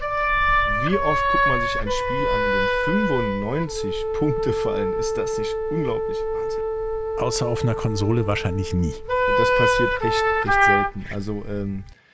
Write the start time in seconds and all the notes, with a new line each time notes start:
0.00 D5
0.90 C#5
1.86 B4
3.66 A4
9.08 B4
10.00 A4
10.46 G4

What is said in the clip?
Wie oft guckt man sich ein Spiel an, in dem 95 Punkte fallen? Ist das nicht unglaublich? Wahnsinn. Außer auf einer Konsole wahrscheinlich nie. Das passiert echt, echt selten. Also ähm,